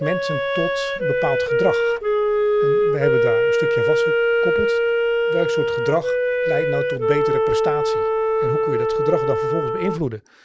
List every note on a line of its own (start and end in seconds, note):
0.00 1.00 C#5
1.00 1.47 B4
1.47 1.97 A#4
2.01 2.99 G#4
2.99 5.99 A#4
6.01 6.98 B4
6.98 9.98 A4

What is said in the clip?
mensen tot een bepaald gedrag. En we hebben daar een stukje aan vastgekoppeld. Welk soort gedrag leidt nou tot betere prestatie? En hoe kun je dat gedrag dan vervolgens beïnvloeden?